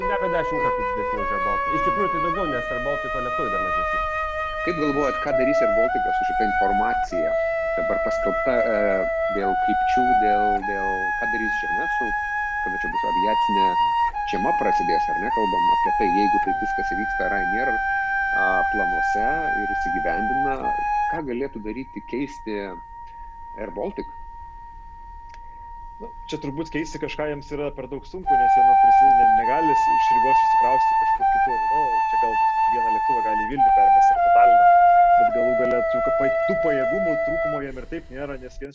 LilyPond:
\new Staff \with { instrumentName = "flute" } { \time 4/4 \tempo 4 = 51 b'4 cis''4 dis''2~ | dis''8 e''8 fis''4 e''2 | fis''4 gis''2 ais''4 | gis''4 ais''8 gis''8 g''2~ |
g''4. gis''8 ais''2~ | ais''1 | g''4 a''4. g''16 a''4~ a''16~ | a''8 g''8 f''4 e''2 | }